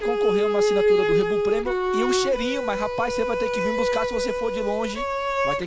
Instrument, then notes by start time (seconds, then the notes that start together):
violin
0.00 G#4
1.65 F#4
2.32 B4
4.95 C#5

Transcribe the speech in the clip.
concorrer a uma assinatura do Rebu Prêmio e o cheirinho. Mas, rapaz, você vai ter que vir buscar se você for de longe. Vai ter